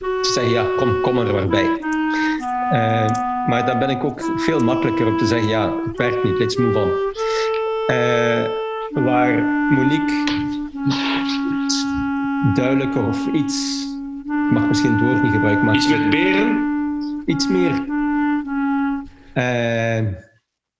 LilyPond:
\new Staff \with { instrumentName = "clarinet" } { \time 4/4 \tempo 4 = 101 fis'2~ fis'8 e'8 dis'4 | b2. e'4~ | e'2 fis'4 g'4 | a'2. d'4~ |
d'2 cis'2~ | cis'1 | d'1~ | d'4 cis'4 d'4 cis'4 | }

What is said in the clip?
te zeggen, ja, kom, kom er maar bij. Uh, maar dan ben ik ook veel makkelijker om te zeggen, ja, het werkt niet, let's move on. Uh, waar Monique duidelijker of iets, mag misschien het woord niet gebruiken, maar... Iets met beren? Iets meer... Uh,